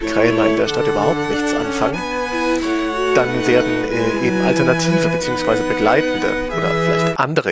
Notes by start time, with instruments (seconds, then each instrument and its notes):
0.00 cello A3, viola E4, violin A4 C#5
0.64 cello D3, viola D4, violin F#5
1.31 cello D4
1.62 cello C#4
1.92 cello B3, violin B4 G#5
2.32 viola E4
2.61 cello A3, violin C#5 F#5
2.93 viola F#4
3.23 viola D#4, violin B4
3.88 cello G#3, viola E4, violin G#5
4.22 cello F#3
4.55 cello E3
5.20 cello B3, viola D#4, violin F#5
6.48 cello E3, viola G#4, violin E5